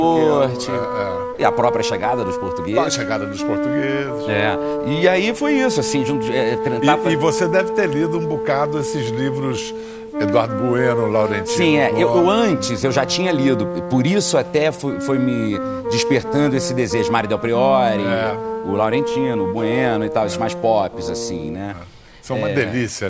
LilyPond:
\new Staff \with { instrumentName = "bassoon" } { \time 4/4 \tempo 4 = 89 b,4 b4 ais4 b4 | cis'4 d'4 d2 | a1~ | a2. d'8 c'8 |
ais8 a8 ais4 c'4 f4~ | f2 cis'4 c'8 ais8 | a8 f8 ais8 gis8 g4 a4 | ais4 dis4 f4 ais,4 | }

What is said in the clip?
corte, é- é- e a própria chegada dos é, a portugueses. chegada dos portugueses. É. E aí foi isso, assim, junto, é, tentar E, e você deve ter lido um bocado esses livros Eduardo Bueno, Laurentino. Sim, é. Eu, eu antes eu já tinha lido, por isso até foi, foi me despertando esse desejo. Mário Del Priori, É. o Laurentino, o Bueno e tal, esses mais pops, assim, né? São uma É, delícia,